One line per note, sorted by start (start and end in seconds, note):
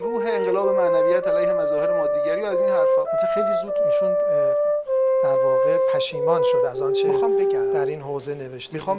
0.00 0.60 A#4
0.60 1.22 C5
1.22 2.44 D5
2.48 3.05 C5
3.05 3.66 E5
3.67 4.86 D5
4.86 6.08 C5
6.11 6.72 B4
6.73 7.95 G4